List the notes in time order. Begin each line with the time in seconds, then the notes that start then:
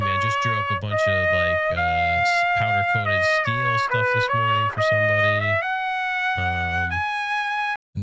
0.00 C#5
0.90 D#5
1.75 F5
3.05 D#5
3.44 C#5
3.90 B4
4.28 C#5
4.77 D#5
5.40 E5
5.62 F#5
6.90 G#5